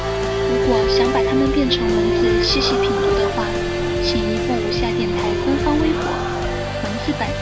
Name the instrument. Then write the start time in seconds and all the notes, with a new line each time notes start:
viola
0.00 G4
1.66 F4
2.48 G4
3.33 F4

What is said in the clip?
如果想把它们变成文字细细品读的话，请移步无下电台官方微博，字版